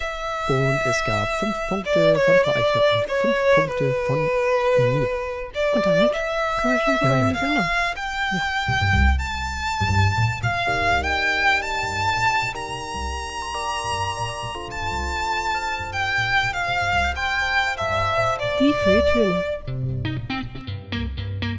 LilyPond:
\new Staff \with { instrumentName = "violin" } { \time 4/4 \tempo 4 = 98 e''2. d''8 cis''8 | d''4 cis''4 b'2~ | b'4 d''4 e''2 | f''4 g''2 a''4~ |
a''4 f''4 g''4 a''4~ | a''8 ais''2.~ ais''8 | a''2 g''4 f''4 | g''4 e''4 d''2 | }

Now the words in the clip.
und es gab fünf Punkte von Frau Eichler und fünf Punkte von mir. Und damit können wir schon rüber Ja, in ja, die Sendung. Ja. Die Feuilletöne.